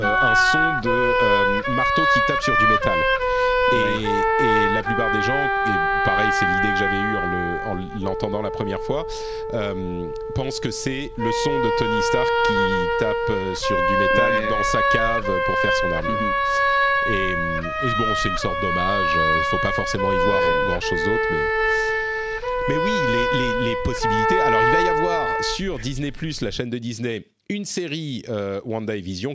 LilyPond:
\new Staff \with { instrumentName = "oboe" } { \time 4/4 \tempo 4 = 75 fis'4 b'4 cis''4 d''8 c''8 | b'4 a'4 g'2~ | g'2 a'2~ | a'2 ais'2~ |
ais'4 c''4 cis''4 c''4 | cis''2 dis''4 cis''4~ | cis''4 b'4 a'2 | b'2 a'2 | }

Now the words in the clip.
euh, un son de euh, marteau qui tape sur du métal. Et, la plupart des gens, et pareil, c'est l'idée que j'avais eue en le- en l'entendant la première fois, euh, pensent que c'est le son de Tony Stark qui tape euh, sur du métal Ouais. dans sa cave pour faire son armure. Mhm. Et, hum, et bon, c'est une sorte d'hommage. Il faut pas forcément y voir Ouais. grand chose d'autre, mais. Mais oui, les, les- les possibilités. Alors, il va y avoir sur Disney la chaîne de Disney, une série euh, WandaVision,